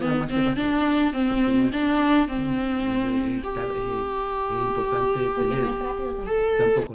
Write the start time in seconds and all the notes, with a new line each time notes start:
0.00 B3
0.29 C4
0.56 D4
1.13 C4
1.72 D4
2.28 C4
3.43 G4
6.26 A4